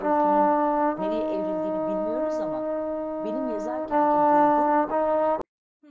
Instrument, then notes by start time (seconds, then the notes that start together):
trombone
0.00 D4
0.96 D#4
3.89 D4
4.90 D#4